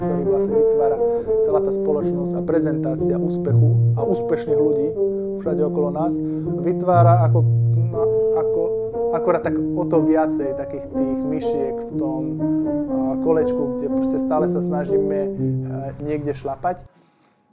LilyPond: \new Staff \with { instrumentName = "tuba" } { \time 4/4 \tempo 4 = 121 f8 g8 a4 ais8 a8 g4 | f4 dis4 f4 ais,4 | ais4 a4 g4 f4 | dis4 f4 ais,2 |
a2 ais4 dis4 | dis'4 cis'4 c'4 ais4 | dis4 dis'8 d'8 c'4 b4 | c'4 f4 g4 c4 | }